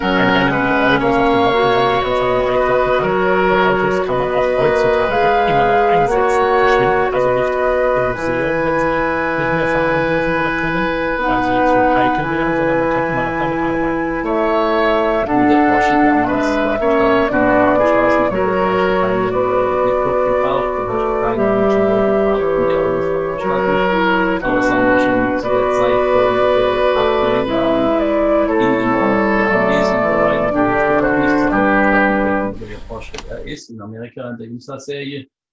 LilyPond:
<<
  \new Staff \with { instrumentName = "flute" } { \time 4/4 \tempo 4 = 59 fis''4 f''4 dis''4 cis''4 | dis''4 f''4 fis''4 dis''4 | gis''2. fis''4 | gis''2 e''4 fis''4 |
e''4 d''4 cis''4 d''4~ | d''4 e''4 cis''2 | b'4 d''2 e''8 d''8 | cis''4 d''4. c''8 b'4 | }
  \new Staff \with { instrumentName = "oboe" } { \time 4/4 ais'8 b'8 cis''4. b'8 ais'4 | b'2 cis''4 b'4~ | b'1~ | b'2 cis''4 a'4 |
b'8 cis''8 fis'8 gis'8 ais'4 b'4~ | b'2. ais'4 | fis'4 b'2. | a'2 g'8 fis'8 g'4 | }
  \new Staff \with { instrumentName = "clarinet" } { \time 4/4 cis'4. fis'2~ fis'8~ | fis'4 gis'4 fis'2 | e'2. dis'4 | e'2. d'4~ |
d'8 cis'8 d'8 e'8 fis'2~ | fis'4 g'2 fis'8 e'8 | d'4 fis'2 e'4~ | e'4 a4 d'2 | }
  \new Staff \with { instrumentName = "bassoon" } { \time 4/4 fis8 gis8 ais4 b4 fis4 | b8 ais8 gis4 ais4 b4 | e2. b4 | e2 a4 d'4 |
gis8 ais8 b4 fis4 b4~ | b8 a8 g4 e4 fis4 | b,4 b4. a8 gis4 | a8 g8 fis8 e8 d4 g4 | }
>>